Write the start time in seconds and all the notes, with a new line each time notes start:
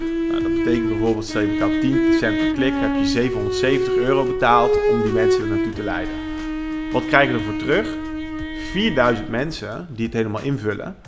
0.00 E4
1.28 D#4
1.91 E4
2.23 D#4
2.54 C#4
3.22 F#4
4.46 G#4
5.08 F#4
5.41 E4
5.76 D#4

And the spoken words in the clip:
Nou, dat betekent bijvoorbeeld, stel je betaalt 10 cent per klik, heb je 770 euro betaald om die mensen er naartoe te leiden. Wat krijgen we ervoor terug? 4000 mensen die het helemaal invullen.